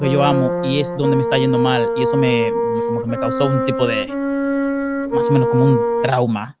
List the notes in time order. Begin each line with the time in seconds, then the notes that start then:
0.00 F3
1.00 A#3
3.07 C4
4.06 C#4
5.10 A#3